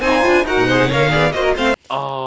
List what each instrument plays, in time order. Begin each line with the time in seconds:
0.00 cello C4, viola D#4, violin C5 G#5
0.22 cello D4, viola F4
0.44 cello D#4, viola F#4, violin A#4 F#5
0.66 viola G#4, violin C5
0.88 cello A#3, viola A#4, violin C#5 F5
1.10 cello B3, viola G#4, violin D5
1.32 cello A#3, viola F#4, violin C5 D#5
1.43 violin A#4
1.56 cello A3, viola C4, violin C5 F5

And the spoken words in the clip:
Oh Mhm. man. Oh.